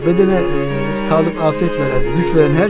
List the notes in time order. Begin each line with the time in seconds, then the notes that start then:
0.00 C#3 F4 G#4 C#5
0.68 G3 D#4 A#4
1.33 G#3 G#4 C5
2.01 C#3 F4 A#4
2.37 C5
2.53 C#5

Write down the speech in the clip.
Bedene e, sağlık, afiyet veren, güç veren her